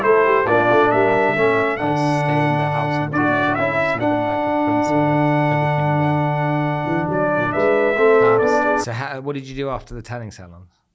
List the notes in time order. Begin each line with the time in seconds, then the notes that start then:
0.00 A3 E4 A4 C5
0.25 G4
0.46 A#3 D4 F4 D5
0.71 A3
0.91 G3 A#4 E5
1.35 A3 C#4 A4
1.76 D3 D4 F#5
3.11 D4 F#4 D5
3.54 C#4 E4 E5
3.98 D4 F#5
4.85 D3
6.86 E3
7.08 F#3 D5
7.52 G#3 B4 E5
7.97 A3 C4 A4
8.38 B3 D4 D5
8.64 G#4